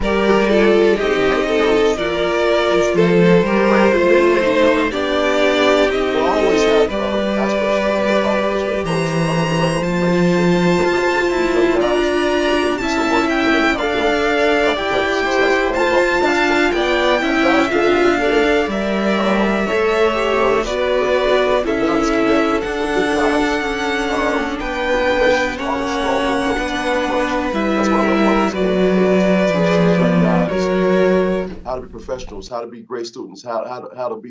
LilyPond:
<<
  \new Staff \with { instrumentName = "violin" } { \time 4/4 \tempo 4 = 61 d''4 dis''4 d''4 c''4~ | c''4 d''4 dis''4 d''4~ | d''4 ais''4 a''2 | ais''4 a''8 g''8 f''4 g''4 |
a''4 g''4 f''4 e''4~ | e''4 d''4 e''4 fis''4~ | fis''4 g''4 fis''2 | e''4 d''2 cis''4 | }
  \new Staff \with { instrumentName = "violin" } { \time 4/4 ais'8 a'8 g'8 a'8 ais'4 a'8 ais'8 | c''4 g'4. a'8 b'4~ | b'4 c''2. | d''4 e''4 d''4. c''8~ |
c''8 f''8 d''8 e''4 d''4. | cis''4 b'4 a'2~ | a'4 b'4 cis''4 b'4~ | b'8 ais'8 b'2 ais'4 | }
  \new Staff \with { instrumentName = "viola" } { \time 4/4 g'8 f'8 dis'4 f'4. g'8 | f'8 dis'8 d'4 dis'4 g'4~ | g'2 f'2~ | f'4 e'4 a'4 g'4 |
f'4. e'8 f'8 a'8 ais'4 | a'8 g'8 fis'4 e'4 d'4~ | d'2 cis'4 d'4 | e'4 fis'4 gis'8 b8 fis'4 | }
  \new Staff \with { instrumentName = "cello" } { \time 4/4 g4 c'4 ais4 f8 g8 | a4 b4 c'4 g4~ | g4 e4 f4 f'8 e'8 | d'4 cis'4 d'4 e'4 |
f'8 d'8 b8 cis'8 d'4 g4 | a4 b4 cis'4 d'4 | cis'4 b4 ais4 b4 | g4 fis4 f4 fis4 | }
>>